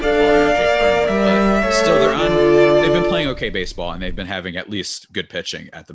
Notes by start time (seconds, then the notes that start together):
0.00 D4 A4 D5 F5
0.53 A#3 A#4
1.07 G3 E5
1.61 A3 A4 C#5
1.88 G4
2.15 D3 F4 A4 D5